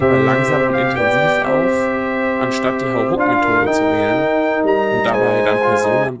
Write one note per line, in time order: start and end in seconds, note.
0.00 0.48 C3
0.00 3.17 G4
0.00 0.93 C5
0.00 0.72 E5
0.50 0.95 C4
0.72 0.95 F5
0.95 1.44 B3
0.95 1.46 D5
0.95 1.44 G5
1.44 3.15 C4
1.44 3.41 C5
1.44 3.15 E5
3.16 3.64 D4
3.16 3.65 F4
3.16 3.66 F5
3.41 5.11 A#4
3.65 5.60 D#4
3.65 4.63 D#4
3.65 4.63 G5
4.63 5.12 G3
4.63 5.13 A#5
5.11 6.09 G#3
5.11 6.08 C5
5.11 6.09 G#5
5.62 5.82 F4
5.82 6.07 D#4